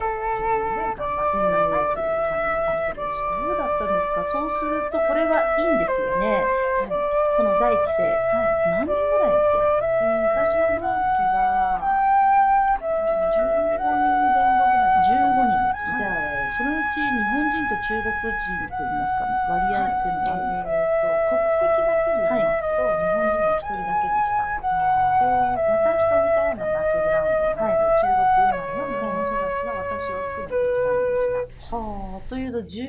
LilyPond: \new Staff \with { instrumentName = "flute" } { \time 4/4 \tempo 4 = 61 a'4 d''4 e''4 d''4~ | d''4 e''4 c''4 d''4 | e''4 d''4 e''4 fis''4 | g''4 e''4 fis''2 |
gis''2. fis''4~ | fis''4 e''2 dis''4 | gis''4 fis''4 e''4 dis''4 | e''8 fis''8 cis''2 b'4 | }